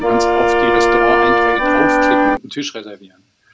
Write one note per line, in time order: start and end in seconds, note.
0.00 1.57 A#3
0.00 1.60 F4
0.00 2.37 D5
0.00 1.58 F5
1.57 2.36 B3
1.57 2.37 D4
1.57 2.37 G5